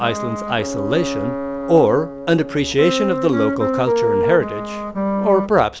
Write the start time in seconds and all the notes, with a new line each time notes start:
0.00 G#3
0.56 C#3
2.76 C4
3.30 C#4
3.59 C4
3.84 A#3
4.39 G#3
4.94 G3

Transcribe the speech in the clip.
Iceland's isolation or an appreciation of the local culture and heritage, or perhaps